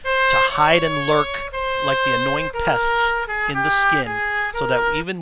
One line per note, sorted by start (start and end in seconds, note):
0.04 0.50 C5
0.50 1.50 C#5
1.52 2.53 C5
2.53 3.27 A#4
3.27 3.52 G#4
3.54 4.04 G4
4.05 4.53 G#4
4.53 5.04 A#4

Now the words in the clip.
to hide and lurk like the annoying pests in the skin so that even